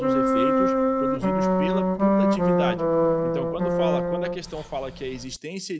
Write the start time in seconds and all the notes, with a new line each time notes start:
0.00 C4
1.21 F#3
1.98 G3
2.37 F3
2.76 E3
3.57 F3